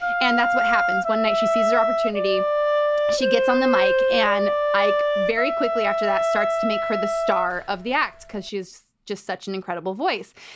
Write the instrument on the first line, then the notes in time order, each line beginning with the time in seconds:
clarinet
0.00 F5
1.04 E5
2.13 D5
3.18 C5
4.25 D5
5.35 E5